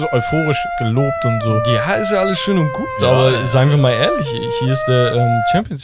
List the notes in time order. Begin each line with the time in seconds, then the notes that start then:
0.00 F5
0.94 E5
1.40 D5
1.90 E5
2.35 C5
3.77 D5
4.24 A#4
4.66 D#5
5.14 F5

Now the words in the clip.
so euphorisch gelobt und so. ja, ist ja alles schön und gut, Ja, aber ja, seien wir mal ehrlich, hier ist der ähm, Champions